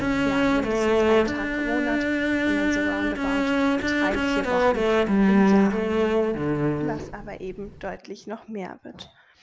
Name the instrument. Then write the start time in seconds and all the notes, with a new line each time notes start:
cello
0.00 C#4
0.63 A3
1.26 D4
3.16 C#4
3.82 D4
4.14 C#4
4.44 B3
4.75 A3
5.08 G3
5.71 A3
6.34 D3